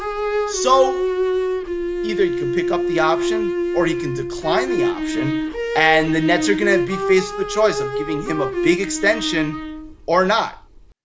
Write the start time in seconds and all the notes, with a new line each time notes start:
0.00 G#4
0.53 F#4
1.66 F4
4.42 F#4
4.67 F4
4.94 D#4
5.53 A#4
6.05 D#4
6.60 F4
6.89 G4
7.16 G#4
8.25 G4
8.53 F4
8.79 D#4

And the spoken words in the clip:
So either you can pick up the option or he can decline the option. And the Nets are going to be faced with the choice of giving him a big extension or not.